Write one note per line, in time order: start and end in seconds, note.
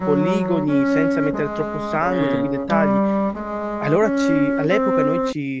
0.00 0.66 F#3
0.66 1.32 C#4
1.32 1.99 G#3
1.99 2.66 C#3
2.68 3.33 G3
3.33 4.00 G#3
4.00 4.67 C#4
4.69 5.33 C4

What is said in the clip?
poligoni, senza mettere troppo sangue, Mm. troppi dettagli. Allora ci- all'epoca noi ci